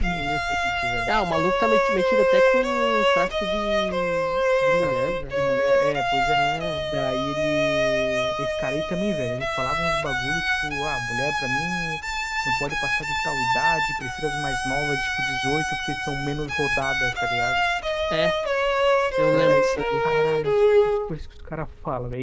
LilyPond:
\new Staff \with { instrumentName = "violin" } { \time 4/4 \tempo 4 = 91 f''2 cis''4 c''4 | cis''4 dis''4 c''2 | cis''4 f''4 dis''2~ | dis''2~ dis''16 e''4 fis''8.~ |
fis''16 gis''2 a''4 gis''8 a''16~ | a''4~ a''16 fis''2~ fis''8.~ | fis''4 gis''8 fis''8 f''4 dis''4 | cis''4 c''4 ais'4 gis'4 | }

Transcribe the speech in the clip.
Andrew Tate, velho. Ah, o maluco tá metido até com tráfico de, de mulher. De mulher, é, pois é. é. Daí ele. Esse cara aí também, velho, ele falava uns bagulho, tipo, ah, mulher pra mim não pode passar de tal idade, prefiro as mais novas, tipo 18, porque são menos rodadas, tá ligado? É. Eu lembro é, disso aí. Caralho, as, as coisas que os caras falam, velho.